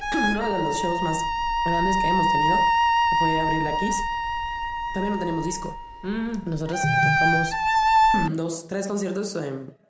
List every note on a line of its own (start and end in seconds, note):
0.00 0.39 G#5
0.40 6.71 A#5
6.72 7.51 G5
7.51 8.28 A5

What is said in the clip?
Uno de los shows más grandes que hemos tenido, que fue abrir la Kiss. Todavía no teníamos disco. Nosotros tocamos dos, tres conciertos eh,